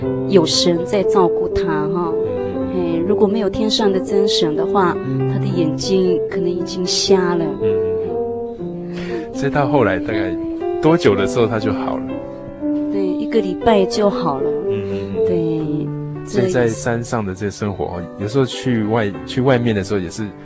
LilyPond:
\new Staff \with { instrumentName = "tuba" } { \time 4/4 \tempo 4 = 119 c4 c'8 b8 a4 g4 | a8 b8 c'4 g4 c'8 b16 c'16 | a4 g4 c4 c'8 b8 | a8 g8 fis4 g4 a4 |
ais4 f4 ais8 c'8 d'4 | e'4 f'4 b4 c'4 | cis'4 d'2 ais4 | b8 a8 g4 a4 d4 | }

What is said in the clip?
有神在照顾他哈。嗯嗯嗯。如果没有天上的真神的话，他的眼睛可能已经瞎了。嗯嗯嗯。所以到后来大概多久的时候他就好了？对，一个礼拜就好了。嗯嗯嗯。对。所以在山上的这个生活，有时候去外去外面的时候，也是